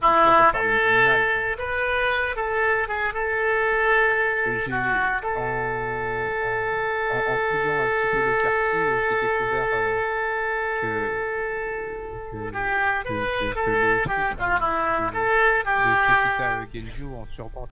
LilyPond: \new Staff \with { instrumentName = "oboe" } { \time 4/4 \tempo 4 = 115 e'4 a'2 b'4~ | b'8 a'4 gis'8 a'2~ | a'4 fis'4 a'2~ | a'1~ |
a'1~ | a'1 | g'4 b'4 a'4 g'8 f'8 | e'4 a'4 g'2 | }